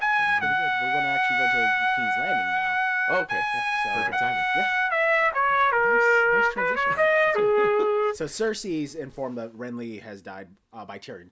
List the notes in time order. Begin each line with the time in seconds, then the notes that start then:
0.00 G#5
0.40 F#5
3.28 G#5
4.11 F#5
4.90 E5
5.34 C#5
5.71 A#4
6.56 B4
6.75 C#5
6.97 D#5
7.34 G#4